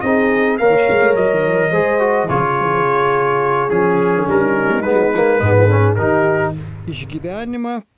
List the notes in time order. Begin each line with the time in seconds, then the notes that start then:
0.00 C4 D#4 G#4 D#5
0.57 A#3 A#4 C#5 F5
0.88 G#3
1.15 F#3 D#5
1.70 G#3 G#4 C5
1.99 F#4
2.29 C#3 F4 G#4 C#5
3.69 F3 C#4 G#4
4.27 G3 D#4 A#4
4.81 G#3 B3 B4
5.15 A#3
5.41 G#2 B3 G#4
5.68 C#4
5.95 D#3 D#4 G4 A#4